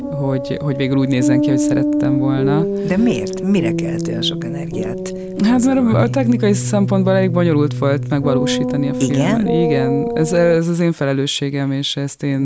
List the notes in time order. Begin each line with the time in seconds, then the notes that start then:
0.00 C#4
1.18 D4
2.36 G3
2.96 F#3
3.54 E3
4.72 F#3
5.90 B2
8.22 B3
9.44 A#3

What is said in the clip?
hogy, hogy végül úgy nézzen ki, hogy szerettem volna. De miért? Mire kellett olyan sok energiát? Hát mert a, technikai szempontból elég bonyolult volt megvalósítani a filmet. Igen? Igen, ez, ez az én felelősségem, és ezt én...